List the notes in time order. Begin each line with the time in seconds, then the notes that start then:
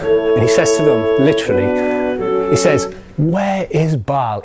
0.00 A3 E4 A4 C#5
1.45 B3 D4 F#4 B4
2.18 F#3 C#4 A4